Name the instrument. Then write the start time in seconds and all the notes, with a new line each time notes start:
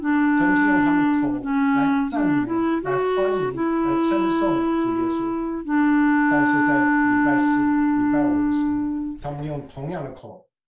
clarinet
0.00 D4
1.41 C#4
2.10 D4
2.46 E4
2.82 F#4
3.54 E4
5.64 D4